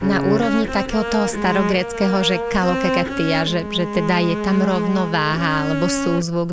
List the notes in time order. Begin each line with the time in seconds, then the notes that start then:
0.00 C#3
0.42 C#4
0.67 C4
0.89 A#3
1.34 G#3
1.74 A#3
2.62 C4
3.08 C#4
3.46 G#3
5.36 C#4